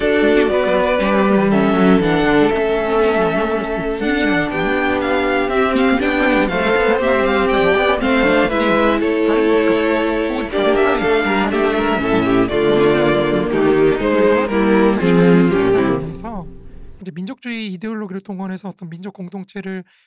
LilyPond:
<<
  \new Staff \with { instrumentName = "violin" } { \time 4/4 \tempo 4 = 120 d''2. e''4 | fis''4 e''2. | fis''4 g''4 f''4 e''8 f''8 | g''4 f''4 e''8 f''8 g''4 |
f''4 e''4 cis''2~ | cis''4 d''8 e''8 f''4 e''4~ | e''4 d''2 g'4 | c''4 ais'4 gis'4 g'4 | }
  \new Staff \with { instrumentName = "violin" } { \time 4/4 a'4 b'2 a'4~ | a'1~ | a'4 g'2.~ | g'4 c''2 d''4 |
c''4 b'4 a'2~ | a'4 g'4 a'8 ais'8 g'8 ais'8 | a'8 g'8 f'2 dis'4~ | dis'4 e'4 f'4. e'8 | }
  \new Staff \with { instrumentName = "viola" } { \time 4/4 fis'2 g'4 cis'4 | d'4 cis'2. | d'2. c'4 | d'4 a'4 g'2 |
c'8 d'8 e'2.~ | e'4 d'2. | cis'4 a4 ais2 | gis4 ais4 c'4 cis'8 c'16 ais16 | }
  \new Staff \with { instrumentName = "cello" } { \time 4/4 d'4 b4 g4. fis8 | e8 d8 a2. | d'4 b2 c'4 | b4 a8 b8 c'4. b8 |
a4 gis4 a2~ | a4 ais4 a8 g8 a4 | a,4 d2 dis4 | gis4 g4 f4 ais,8 c8 | }
>>